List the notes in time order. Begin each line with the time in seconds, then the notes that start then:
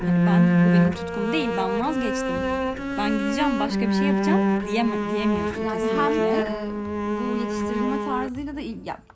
0.00 F3
0.93 A#3
1.84 C4
2.77 C#4
3.69 G3
4.61 G#3
5.53 A3
6.47 G#3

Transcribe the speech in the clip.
Hani ben bu benim tutkum değil. Ben vazgeçtim. Ben gideceğim başka bir şey yapacağım diyeme, diyemiyorsun Yani kesinlikle. hem e, bu yetiştirilme tarzıyla da ya